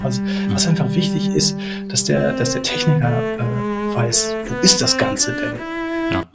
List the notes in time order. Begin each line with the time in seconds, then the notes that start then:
0.00 G3
2.12 C4
2.67 B3
3.04 A3
3.38 G#3
4.10 A3
4.48 B3
4.81 C4
5.19 D4
5.58 E4